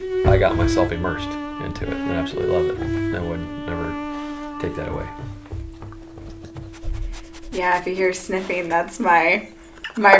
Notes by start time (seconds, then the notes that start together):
0.00 F#4
0.47 E4
0.91 D4
1.84 C#4
2.30 F#4
2.76 E4
3.20 D4
5.49 E4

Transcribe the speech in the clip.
I got myself immersed into it and absolutely love it. I would never take that away. Yeah, if you hear sniffing, that's my my